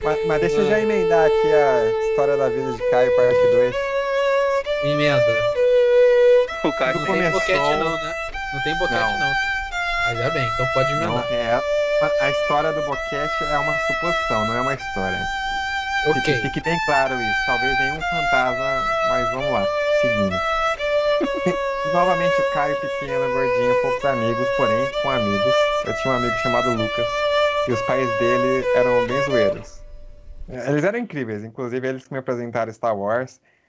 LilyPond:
\new Staff \with { instrumentName = "violin" } { \time 4/4 \tempo 4 = 65 a'2. b'4 | cis''4 d''4 b'4 e''4~ | e''4 g''4. f''8 e''4 | d''2 e''2 |
g''2 a''8 g''4 f''8 | e''4 d''4 e''8 d''8 cis''4~ | cis''4 b'4 cis''4 d''4 | e''4 d''4 cis''4 b'8 cis''16 d''16 | }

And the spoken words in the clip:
Mas, mas deixa eu Ah. já emendar aqui a história da vida de Caio, parte 2. Emenda. O Caio Não tem começou- boquete, não, né? Não tem boquete, Não. não. Ah, já bem, então pode Não, emendar. tem- é- a história do boquete é uma suposição, não é uma história. Fique, fique bem claro isso. Talvez nenhum fantasma, mas vamos lá, seguindo. Novamente o Caio pequeno, gordinho, poucos amigos, porém com amigos. Eu tinha um amigo chamado Lucas e os pais dele eram bem zoeiros. Eh, Eles eram incríveis, inclusive eles que me apresentaram Star Wars.